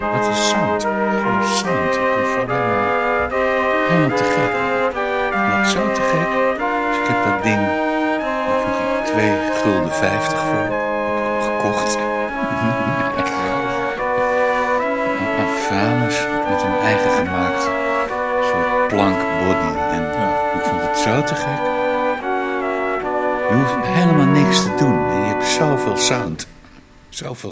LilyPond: <<
  \new Staff \with { instrumentName = "trumpet" } { \time 4/4 \tempo 4 = 73 c''4 ais'4 dis''4 f''4 | dis''4 f''4 g''8 f''8 dis''4 | f''4 g''4 gis''2 | g''4 gis''2. |
fis''4 d''4 e''4 fis''4 | g''4 fis''8 e''8 d''4 e''4 | fis''2 g''4 fis''8 e''8 | d''4 cis''4 b'2 | }
  \new Staff \with { instrumentName = "saxophone" } { \time 4/4 gis'4 ais'4 c''4 d''4 | c''4 b'8 c''8 d''4 c''4 | ais'2 c''4 ais'8 c''8 | cis''4 c''2 cis''4~ |
cis''4 b'4. a'4. | b'4 cis''4 b'4 a'4~ | a'2 b'4 fis'4~ | fis'8 b'4 ais'8 fis'2 | }
  \new Staff \with { instrumentName = "trombone" } { \time 4/4 dis'4. f'8 g'4 gis'4 | g'4 gis'4 g'2 | f'4 dis'2.~ | dis'2. e'4 |
cis'4 fis'4 e'4 d'4~ | d'4 cis'4 fis'4 e'4 | d'2. cis'4 | d'8 fis'4 e'8 d'2 | }
  \new Staff \with { instrumentName = "cello" } { \time 4/4 gis4 g4 c'4 b4 | c'8 dis'8 d'8 c'8 b8 g8 c'4 | d'4 dis'4 c'8 cis'8 dis'4 | dis4 gis2 cis'4 |
ais4 b4 cis'4 d'4 | b4 ais4 b4 cis'4 | d'2 b4 ais4 | b4 fis4 b,2 | }
>>